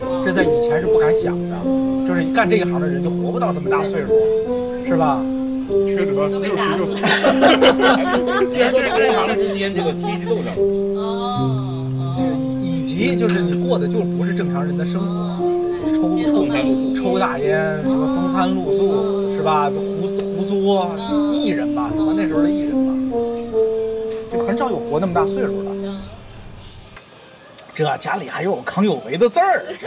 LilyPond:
\new Staff \with { instrumentName = "tuba" } { \time 4/4 \tempo 4 = 74 c'8 ais8 a8 f8 c'4 f4~ | f8 g8 a8 b8 c'4 g4~ | g4 c'4 b4 a8 g8 | f4 g4 c4 c'4 |
f2. f'8 dis'8 | d'8 c'8 b8 g8 c'4 g4~ | g2 d'4 dis'8 d'8 | c'8 ais8 a4 ais4 g4 | }